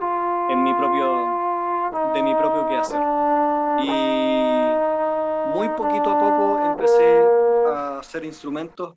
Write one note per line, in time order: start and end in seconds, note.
0.00 1.92 F4
1.92 2.89 D#4
2.89 3.86 D4
3.90 5.81 D#4
5.81 6.77 D4
6.79 7.76 A#3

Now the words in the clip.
en mi propio, de mi propio quehacer. Y muy poquito a poco empecé a hacer instrumentos.